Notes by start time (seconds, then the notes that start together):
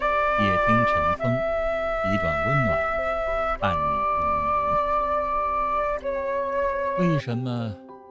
0.00 D5
1.18 E5
3.59 D5
6.02 C#5